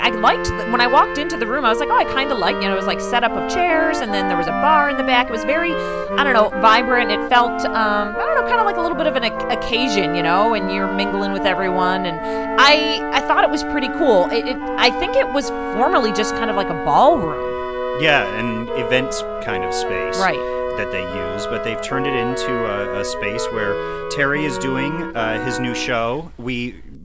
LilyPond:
<<
  \new Staff \with { instrumentName = "flute" } { \time 4/4 \tempo 4 = 74 c''2 d''4 dis''4 | f''4 g''8 f''8 dis''4 d''4 | c''4 f''8 dis''8 d''4 c''4 | f''4 e''8 f''16 g''16 f''4 e''4 |
fis''2 g''4 fis''4~ | fis''4 dis''2 e''4 | fis''8 e''8 dis''4 e''4 fis''8 e''8 | dis''4 cis''2 b'4 | }
  \new Staff \with { instrumentName = "oboe" } { \time 4/4 a'2 ais'2 | c''8 a'8 d''4. c''4 b'8 | g'4 f'2~ f'8 g'8 | a'4 ais'4 a'2~ |
a'2 b'4 cis''4~ | cis''4 b'2. | cis''4 b'2 cis''4~ | cis''8 b'4. ais'4 fis'4 | }
  \new Staff \with { instrumentName = "clarinet" } { \time 4/4 f'2. g'4 | c'8 f'8 d'8 c'16 b16 c'8 dis'8 gis'8 g'8 | dis'8 d'8 c'4 ais4 a4 | d'2. cis'4 |
d'2. cis'4~ | cis'4 fis'2 gis'4 | fis'2 gis'4 fis'4~ | fis'8 gis'16 a'16 gis'4 fis'8 e'8 dis'4 | }
  \new Staff \with { instrumentName = "bassoon" } { \time 4/4 f2 ais8 a8 g4 | a8 d'8 b8 g8 c'8 gis8 f8 g8 | c'8 ais8 a4 ais4 f8 e8 | d4 g4 d4 a4 |
d'4 cis'4 b4 ais4~ | ais4 b2 ais8 gis8 | ais4 b4 gis4 ais4 | b4 e4 fis4 b,4 | }
>>